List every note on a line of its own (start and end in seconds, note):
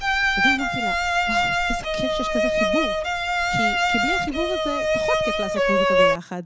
0.00 0.58 G5
0.58 1.82 F5
1.83 3.04 D#5
3.04 4.28 F5
4.33 5.56 D#5
5.56 6.15 C#5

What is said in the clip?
וגם אמרתי לה, וואו, איזה כיף שיש כזה חיבור. כי, כי בלי החיבור הזה, פחות כיף לעשות מוזיקה ביחד.